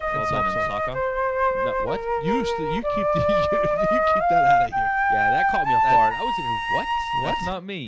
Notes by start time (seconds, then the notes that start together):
0.00 D#5
0.93 C5
1.86 A#4
2.82 D5
3.76 D#5
4.20 F5
4.71 G5
5.64 A5
6.10 A#5